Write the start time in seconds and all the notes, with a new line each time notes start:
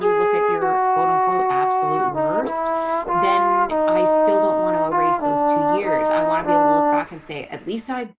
0.00 G#4
0.61 F#4
2.13 D#4
2.45 E4
3.08 F4
3.69 D#4
4.91 F4
5.20 D4
5.82 D#4
6.44 D4